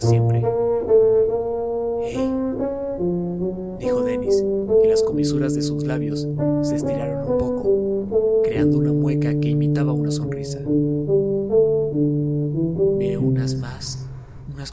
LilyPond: \new Staff \with { instrumentName = "tuba" } { \time 4/4 \tempo 4 = 141 ais,4 ais4 a4 ais4~ | ais4 c'4 cis'4 f4 | fis4 b4 g4 a4 | d2. d'4 |
cis'4 b4 g4 a4 | d1 | cis4 d4 g4 a4 | d4. e8 g4 c4 | }